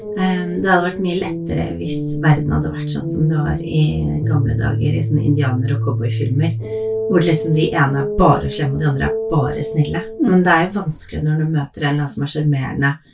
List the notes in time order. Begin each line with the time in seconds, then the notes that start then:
0.00 G#3
0.60 F#3
1.22 E3
1.82 D3
2.99 E3
4.20 A2
6.62 A3
7.84 G#3
9.01 A3